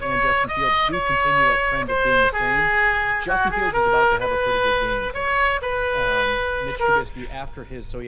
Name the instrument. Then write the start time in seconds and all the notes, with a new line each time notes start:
oboe
0.00 C#5
0.48 D#5
0.91 C#5
1.87 C5
2.32 G#4
3.27 F#4
3.50 G#4
3.72 A#4
4.19 B4
5.13 C#5
5.61 B4
6.79 A#4